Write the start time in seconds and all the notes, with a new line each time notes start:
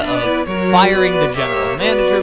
0.00 B3 D4 B4 D5
0.24 E4
0.45 F#3 F#4 A#4 C#5
0.90 B3 B4 D5
1.33 A#3 G4 C#5 E5
1.78 B3 F#4 B4 D5